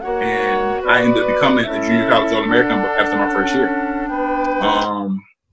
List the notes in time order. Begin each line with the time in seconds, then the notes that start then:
0.00 A#3 F#4 C#5 F#5
0.81 B3 B4 D5
1.62 C#4 E4 A4 E5
2.44 D4 F#5
3.26 C#4
4.08 B3 B4 G5